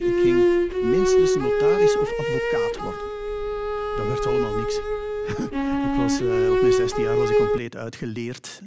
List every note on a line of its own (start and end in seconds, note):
0.01 0.70 F4
0.71 1.39 F#4
1.39 2.06 G#4
2.06 2.75 A#4
2.78 5.52 G#4
5.52 6.19 C#4
6.19 6.88 F#4
6.91 7.58 G#4